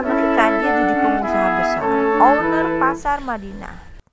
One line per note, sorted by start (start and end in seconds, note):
0.00 0.59 C#4
0.00 0.64 E4
0.00 1.22 A4
0.00 0.62 E5
0.60 1.20 D4
0.60 0.90 D4
0.60 1.22 F#5
0.90 1.20 C#4
1.22 1.82 B3
1.22 1.80 E4
1.22 1.81 G#4
1.22 1.80 E5
1.80 2.38 A3
1.80 2.11 C#4
1.80 3.00 A4
1.80 2.39 C#5
2.12 2.39 D4
2.38 2.98 E3
2.38 2.99 E4
2.38 3.00 B4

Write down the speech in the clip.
menikah dia jadi pengusaha besar, owner pasar Madinah.